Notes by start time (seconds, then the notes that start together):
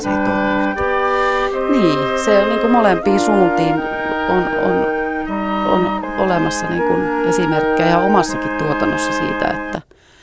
0.00 G3 D4 B4 G5
0.74 B3 G4 D5
1.50 C4 C5 D#5
2.26 G#4
3.02 D4 F4 A#4 F5
3.75 D#4 G5
4.49 D#3
5.25 G3 D#5 A#5
6.01 G#3 C5 G#5
6.76 A#3 D4 A#4
7.50 D#3 D#4 G5
8.24 G#3 C5 G#5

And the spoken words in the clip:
se ei toimi yhtään? Niin, se on niin kuin molempiin suuntiin on, on, on olemassa niin kuin esimerkkejä ja omassakin tuotannossa siitä, että,